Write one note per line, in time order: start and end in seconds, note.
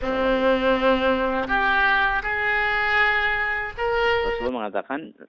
0.02 1.47 C4
1.47 2.22 G4
2.22 3.72 G#4
3.77 4.49 A#4